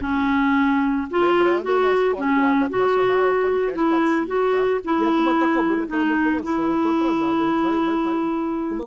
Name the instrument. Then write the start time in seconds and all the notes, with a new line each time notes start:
clarinet
0.01 C#4
1.10 F4
1.61 F#4
2.16 C#4
2.69 F#4
3.73 E4
4.27 F#4
4.84 E4
5.87 D#4
6.43 E4